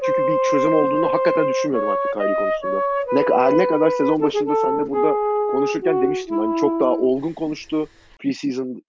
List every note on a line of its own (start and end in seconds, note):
0.00 1.70 C5
1.70 2.15 C#5
2.16 2.59 D#5
2.59 3.05 C#5
3.05 4.18 B4
4.19 4.30 A4
4.33 4.43 G#4
4.43 4.88 A4
4.89 5.79 G#4
5.79 6.24 F#4
6.24 7.15 E4